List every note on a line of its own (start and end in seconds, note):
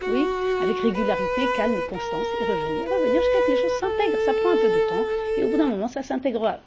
0.01 0.94 F#4
0.94 1.89 B4
1.93 2.86 A#4
2.86 3.81 B4
3.81 5.71 A4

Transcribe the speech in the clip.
Oui? Avec régularité, calme et constance, et revenir, revenir jusqu'à ce que les choses s'intègrent. Ça prend un peu de temps, et au bout d'un moment, ça s'intégrera.